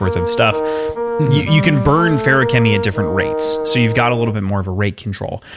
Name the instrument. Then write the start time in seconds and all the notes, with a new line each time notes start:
bassoon
0.00 A#3
0.49 D#3
0.94 A#3
1.45 G3
1.95 A3
2.39 A#3
2.93 D#3